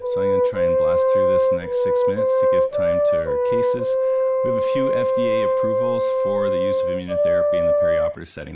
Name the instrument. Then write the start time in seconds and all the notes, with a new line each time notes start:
horn
0.00 B4
0.52 C5
1.62 B4
2.15 C5
2.71 D5
3.25 B4
3.77 C5
7.07 D5